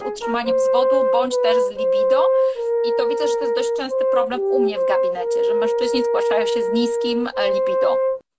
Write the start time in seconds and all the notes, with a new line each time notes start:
0.00 G#4
0.20 A#4
0.44 C5
1.29 B4
1.75 C5
2.55 A#4
3.88 C5
4.33 G4
4.74 C5
5.17 A#4
7.33 C5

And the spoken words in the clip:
utrzymaniem wzwodu, bądź też z libido. I to widzę, że to jest dość częsty problem u mnie w gabinecie, że mężczyźni zgłaszają się z niskim e, libido.